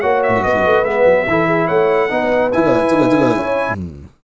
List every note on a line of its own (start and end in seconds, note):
0.00 0.44 A#3
0.00 0.85 F#4
0.00 0.42 C#5
0.00 0.21 F#5
0.22 0.43 E5
0.43 0.65 B3
0.43 1.26 B4
0.43 0.84 D#5
0.65 0.83 A3
0.83 1.04 G#3
0.83 1.27 B3
0.83 1.67 E5
1.04 1.25 F#3
1.27 1.68 E3
1.27 2.09 E4
1.27 1.46 A4
1.46 1.66 G#4
1.66 2.11 A3
1.66 2.07 C#5
1.66 2.50 F#5
2.09 2.52 B3
2.09 2.51 D#4
2.09 3.35 B4
2.51 2.93 E4
2.51 3.74 E4
2.51 3.74 G#5
2.93 3.34 D#4
3.35 3.74 C#4
3.35 3.74 C#5